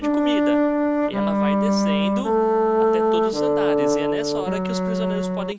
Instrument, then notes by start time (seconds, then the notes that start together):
bassoon
0.00 D4
1.12 G3
2.23 A3
3.31 D3
4.45 F#3